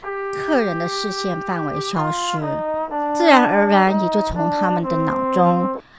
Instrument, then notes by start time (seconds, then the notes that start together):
trombone
0.03 G4
1.96 F4
2.41 D#4
2.90 D4
3.88 D#4
4.35 D4
4.82 C4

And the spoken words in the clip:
客人的视线范围消失，自然而然也就从他们的脑中